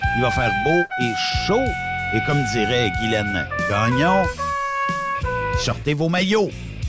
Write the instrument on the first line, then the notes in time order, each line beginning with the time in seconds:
trumpet
0.00 G5
0.90 F#5
3.50 D5
3.72 C#5
3.90 B4
4.37 C#5
5.23 B4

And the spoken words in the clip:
Il va faire beau et chaud. Et comme dirait Guylaine Gagnon, sortez vos maillots.